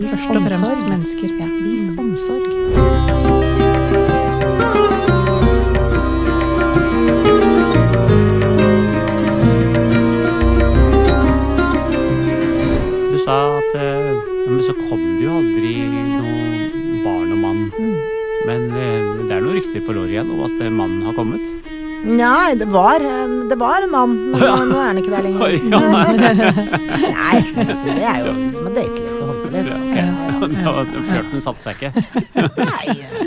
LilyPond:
\new Staff \with { instrumentName = "viola" } { \time 4/4 \tempo 4 = 61 cis'8 d'8 e'4 fis'4 e'4~ | e'8 fis'16 g'16 fis'4 e'2 | fis'4 e'2 cis'4 | e'4 fis'8 a'8 gis'8 fis'8 e'4 |
cis'8 dis'8 e'4 a'4 gis'8 fis'8 | e'2 dis'4 gis'4 | fis'2. dis'4 | cis'8 c'8 ais4 c'8 cis'8 dis'4 | }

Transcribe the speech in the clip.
vis først og fremst omsorg. mennesker. Ja, vis omsorg. Du sa at eh, ja, men så kom det jo aldri noe barn og mann. Mm. Men, eh, men det er noen rykter på låret igjen om at eh, mannen har kommet. Nei, det var, det var en mann, men Ja. nå er han ikke der lenger. Ja. Nei, altså, det er jo Du må date litt og holde på litt. Okay. Ja, ja. Flørten satte seg ikke. Nei,